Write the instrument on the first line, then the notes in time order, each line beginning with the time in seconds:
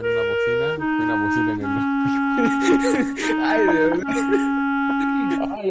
clarinet
0.00 A#4
0.77 D#4
1.59 C#4
3.19 D#4
4.00 C#4